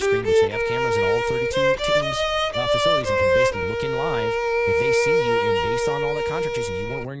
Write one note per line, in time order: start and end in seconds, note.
0.00 0.23 G4
0.24 0.50 A4
0.50 1.51 A#4
1.51 1.76 C5
1.78 2.02 D5
2.02 2.52 D#5
2.53 3.03 D5
3.04 3.52 C5
3.52 7.05 A#4